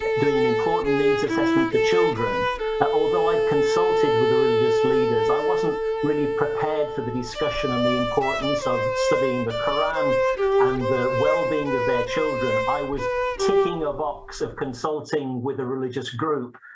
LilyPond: \new Staff \with { instrumentName = "violin" } { \time 4/4 \tempo 4 = 139 a'2 gis'4 e'4 | a'4 b'4 a'2~ | a'1~ | a'1~ |
a'4 d''2 e''8 d''8 | c''2 d''4 c''4 | g'4 c''2 b'4 | c''2 b'4 g'4 | }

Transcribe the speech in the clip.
doing an important needs assessment for children uh, although I'd consulted with the religious leaders, I wasn't really prepared for the discussion on the importance of studying the Quran and the well-being of their children. I was ticking a box of consulting with a religious group,